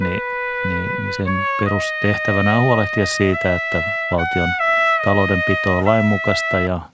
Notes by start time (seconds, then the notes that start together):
0.00 B4
1.25 C#5
1.65 D#5
3.31 E5
4.18 F#5
4.59 E5
4.99 D#5
5.85 E5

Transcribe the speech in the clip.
niin, niin, niin sen perustehtävänä on huolehtia siitä, että valtion taloudenpito on lainmukaista ja